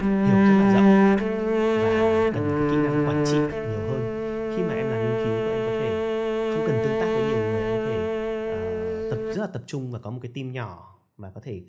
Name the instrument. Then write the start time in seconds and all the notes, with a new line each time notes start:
cello
0.00 G3
1.19 A3
2.32 D3
3.50 A3